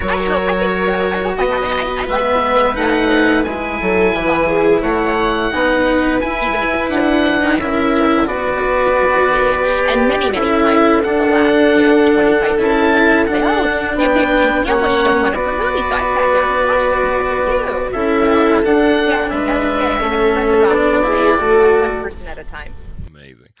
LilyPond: <<
  \new Staff \with { instrumentName = "oboe" } { \time 4/4 \tempo 4 = 87 cis''2 dis''4 e''4 | fis''4 gis''2 fis''4~ | fis''4 gis''4 fis''4 e''4 | d''2. e''4 |
fis''2~ fis''16 a''4 fis''8.~ | fis''16 g''4 fis''4 d''4.~ d''16~ | d''2 e''4 fis''4 | e''2 d''2 | }
  \new Staff \with { instrumentName = "viola" } { \time 4/4 ais'2 b'2~ | b'4. a'8 b'8 gis'8 cis''4 | b'2. ais'4 | b'2. a'4~ |
a'1~ | a'16 b'4 cis''4 b'4.~ b'16~ | b'2 a'2 | b'4 a'4. gis'8 a'4 | }
  \new Staff \with { instrumentName = "cello" } { \time 4/4 fis'2. b4 | dis'4 e'2. | dis'4 e'4.~ e'16 dis'16 e'4 | fis'2 g'4 e'4 |
d'2~ d'16 e'4 d'8.~ | d'4~ d'16 cis'4 fis'4.~ fis'16~ | fis'2 e'4 d'4~ | d'4 cis'4 d'8 e'8 fis'4 | }
  \new Staff \with { instrumentName = "bassoon" } { \time 4/4 fis2 b4 gis4 | a4 gis8 fis8 e4 a4 | b4 e'4 d'4 cis'4 | b2. cis'4 |
d'2~ d'16 cis'4 d'8.~ | d'16 b4 ais4 b4.~ b16~ | b2 cis'4 d'4 | gis4 a4 b4 a4 | }
>>